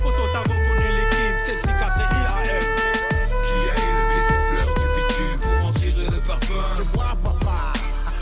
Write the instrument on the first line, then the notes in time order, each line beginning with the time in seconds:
oboe
0.00 B4
0.49 A4
1.65 G4
1.86 F#4
2.35 A4
3.30 B4
3.74 A4
4.66 B4
5.40 A4